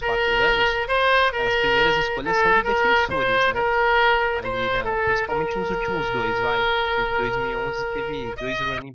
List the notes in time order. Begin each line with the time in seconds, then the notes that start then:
0.01 A#4
0.88 C5
1.32 A#4
2.25 A4
2.64 A#4
3.10 C5
3.54 A#4
4.43 C5
4.84 A4
5.28 A#4
8.36 D#5